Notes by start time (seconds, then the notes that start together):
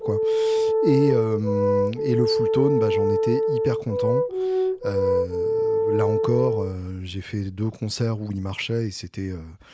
0.00 A4
1.42 B4
1.95 A4
3.88 B4
4.28 F#4
4.81 B4
5.29 A4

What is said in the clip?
quoi. Et, et le full tone, bah, j'en étais hyper content. Euh, là encore, euh, j'ai fait deux concerts où il marchait et c'était euh,